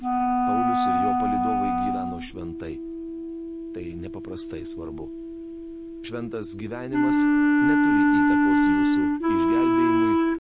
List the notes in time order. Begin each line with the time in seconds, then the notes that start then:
0.00 B3
2.29 E4
6.91 D4
9.20 E4